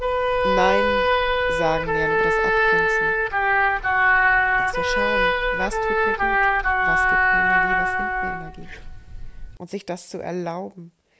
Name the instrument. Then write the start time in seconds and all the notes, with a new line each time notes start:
oboe
0.00 B4
1.87 A4
3.31 G4
3.83 F#4
4.73 B4
5.71 A4
6.18 G4
6.63 F#4